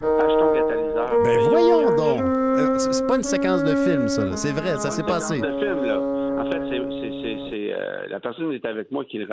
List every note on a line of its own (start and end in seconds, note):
0.00 1.08 D#3
1.09 2.15 A#3
2.15 3.22 C4
3.22 4.29 C#4
4.29 5.35 G#3
5.35 7.50 C#3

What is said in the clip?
Achetons catalyseur. Ben voyons cash. donc. Euh, C'est c'est pas une séquence de film, ça. là. C'est vrai, ça Pas s'est une séquence passé. de film, là. En fait, c'est, c'est, c'est, c'est, euh, la personne qui est avec moi qui le